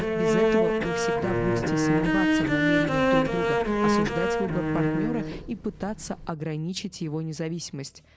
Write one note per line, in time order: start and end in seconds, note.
0.00 0.81 A3
0.83 1.22 A#3
1.22 1.62 A#2
1.65 2.05 D#3
2.05 2.45 D#4
2.47 2.87 D4
2.88 3.25 C4
3.25 3.65 A#3
3.65 4.06 G#3
4.08 4.48 A#3
4.49 5.31 D#3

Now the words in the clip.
Без этого вы всегда будете сомневаться в намерениях друг друга, осуждать выбор партнера и пытаться ограничить его независимость.